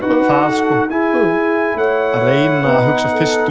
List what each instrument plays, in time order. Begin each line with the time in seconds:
0.00 tuba D#4, trombone F#4, horn B4, trumpet F#5
0.45 horn A4
0.89 tuba E4, trombone E4, horn G#4, trumpet G#5
1.74 tuba A3, horn C#5, trumpet F#5
2.62 tuba B3, trombone D#4, horn B4
3.11 horn A4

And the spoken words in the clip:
Það sko. Að reyna að hugsa fyrst